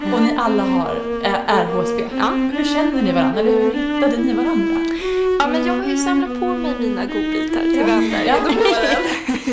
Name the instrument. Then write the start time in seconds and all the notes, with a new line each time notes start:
viola
0.00 D4
0.43 C4
0.83 A#3
1.48 A3
1.67 A#3
2.11 C4
2.51 D4
2.92 C4
3.33 A3
3.73 D4
4.17 E4
5.00 F#4
5.42 B3
5.82 C#4
6.25 B3
7.09 D#4
7.49 E4
8.09 D#4
8.33 G#4
8.52 A4
8.75 B4